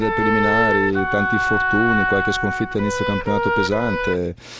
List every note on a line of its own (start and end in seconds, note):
0.00 0.92 A4
0.93 2.77 F#4
2.77 3.23 B4
3.25 3.70 A#4
3.70 4.16 B4